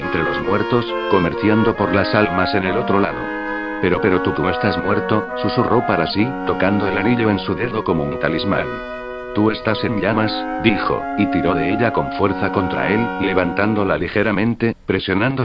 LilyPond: <<
  \new Staff \with { instrumentName = "flute" } { \time 4/4 \tempo 4 = 137 cis''2 c''4 cis''4 | dis''4 f''4 dis''8 cis''8 b'4~ | b'4 cis''4 dis''4 cis''4 | dis''4 f''4 fis''2~ |
fis''4 cis''4 dis''2~ | dis''2. fis''4~ | fis''4 f''2. | fis''1 | }
  \new Staff \with { instrumentName = "oboe" } { \time 4/4 gis'4 ais'4 c''4 ais'4 | gis'2 ais'4 gis'4~ | gis'4 fis'2.~ | fis'4 gis'4 ais'2~ |
ais'2 b'2~ | b'2. gis'4~ | gis'1 | ais'1 | }
  \new Staff \with { instrumentName = "clarinet" } { \time 4/4 f'1 | dis'4 cis'4 ais4 dis'4~ | dis'4 cis'4 b4 fis4 | b2 cis'2~ |
cis'4 fis'2.~ | fis'2. dis'4~ | dis'4 cis'2.~ | cis'1 | }
  \new Staff \with { instrumentName = "bassoon" } { \time 4/4 cis'8 c'8 ais4 a4 ais4 | c'4 cis'4 g4 gis4~ | gis4 ais4 b4 ais4 | b4 gis4 fis2~ |
fis2 b,2~ | b,2 b4 c'4~ | c'4 cis'2 cis4 | fis1 | }
>>